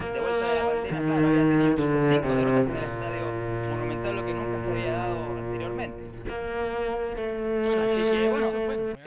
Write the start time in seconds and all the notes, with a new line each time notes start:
0.00 A#3
0.90 D#3
1.77 D3
2.23 C3
2.66 A#2
6.28 A#3
7.16 A3